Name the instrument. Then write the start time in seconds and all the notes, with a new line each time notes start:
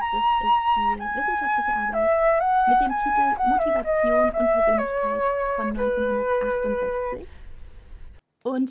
flute
0.00 A#5
0.99 G#5
1.93 E5
2.40 F#5
2.88 G#5
3.37 F#5
3.58 E5
3.84 D#5
4.32 E5
4.78 C#5
5.76 B4